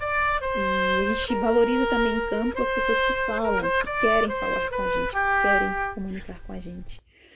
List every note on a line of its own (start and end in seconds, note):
0.00 0.41 D5
0.41 1.26 C5
1.28 2.55 A#4
2.55 3.41 C5
3.43 3.62 A#4
3.62 3.83 C5
3.85 4.28 D5
4.28 4.71 C5
4.71 5.13 B4
5.13 5.98 G4